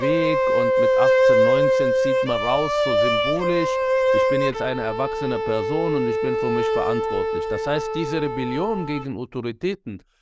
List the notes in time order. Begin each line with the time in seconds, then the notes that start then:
0.00 C5
2.26 D5
3.39 C5
4.52 A4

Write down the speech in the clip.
Weg und mit 18, 19 zieht man raus, so symbolisch, ich bin jetzt eine erwachsene Person und ich bin für mich verantwortlich. Das heißt, diese Rebellion gegen Autoritäten